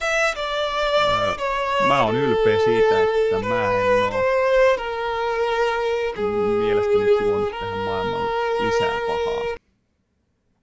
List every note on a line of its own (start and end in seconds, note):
0.00 0.34 E5
0.35 1.37 D5
1.38 2.06 C#5
2.06 3.42 A4
3.42 4.10 B4
4.11 4.77 C5
4.77 6.13 A#4
6.16 7.52 G#4
7.52 9.56 A#4